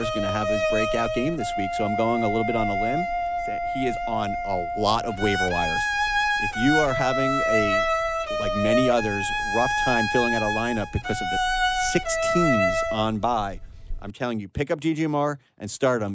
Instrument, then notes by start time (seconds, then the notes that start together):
violin
0.00 D#5
1.37 F5
5.16 F#5
5.50 G#5
6.52 F#5
6.89 E5
8.26 D#5
8.96 G#5
11.03 F#5
12.04 E5